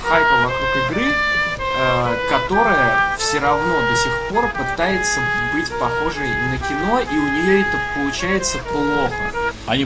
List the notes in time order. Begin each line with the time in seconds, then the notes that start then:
0.03 A#4
0.47 C5
0.92 D5
1.58 C5
2.04 B4
2.51 G4
3.18 A4
3.42 A#4
4.33 G#4
4.54 G4
4.79 G#4
5.70 A#4
6.14 G#4
6.60 G4
7.05 G#4
8.18 C#5
8.38 C5
8.64 A#4
9.10 G#4
9.33 A#4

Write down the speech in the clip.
хайпа вокруг игры, которая все равно до сих пор пытается быть похожей на кино, и у нее это получается плохо. Они